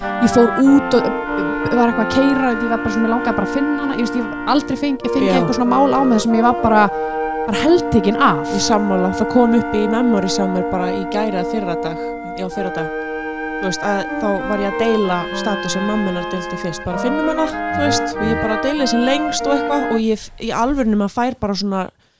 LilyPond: <<
  \new Staff \with { instrumentName = "flute" } { \time 4/4 \tempo 4 = 96 g'4 a'4 ais'4 a'4 | ais'1 | d''4 dis''4 f''4 g''4 | f''1~ |
f''1 | g''1 | gis''2. dis''4 | f''4 dis''4 f''2 | }
  \new Staff \with { instrumentName = "oboe" } { \time 4/4 d'8 e'8 f'2.~ | f'1 | ais'1~ | ais'1~ |
ais'1~ | ais'2. c''4~ | c''2. ais'8. g'16 | gis'4 g'4 c''4 ais'8 gis'8 | }
  \new Staff \with { instrumentName = "clarinet" } { \time 4/4 ais4 c'4 d'4 c'4 | d'1 | f'4 g'4 f'4 dis'4 | d'1~ |
d'1 | dis'1 | f'2. ais8 dis'8~ | dis'8 d'8 dis'2 d'4 | }
  \new Staff \with { instrumentName = "bassoon" } { \time 4/4 g4 f8 dis8 d8 dis8 f4 | ais,1 | ais8 a8 g8 f8 dis8 d8 dis4 | ais1~ |
ais1 | dis2 dis'8 d'8 c'8 ais8 | gis8 g8 f8 gis4. g8 c'8 | gis8 ais8 dis4 gis4 ais4 | }
>>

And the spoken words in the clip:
ég fór út og uh, var eitthvað að keira ég var bara svona, mér langaði bara að finna hana ég, veist, ég aldrei fengi, fengi eitthvað svona mál á mig sem ég var bara, bara heldtekin af. Í sammála, það kom upp í memory sjá mér bara í gæra fyrradag já fyrradag þú veist, að þá var ég að deila status sem mamminar deildi fyrst, bara finnum hana þú veist, og ég bara deilið sem lengst og eitthvað og ég, í alvörinu maður fær bara svona